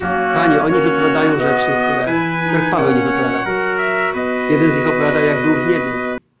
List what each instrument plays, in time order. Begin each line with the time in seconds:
0.00 tuba F#3, clarinet A#3, trumpet C#4 F#4
0.67 tuba A#3, clarinet C#4, trumpet F#4 C#5
1.37 tuba B3, clarinet B3, trumpet D#5
2.05 tuba E3, clarinet E4, trumpet B4 G#5
2.44 clarinet D#4
2.75 tuba A#3, clarinet C#4, trumpet C#5 F#5
3.45 tuba F#3, clarinet F#4, trumpet A#4
3.78 trumpet E5
4.13 tuba B3, trumpet B4 D#5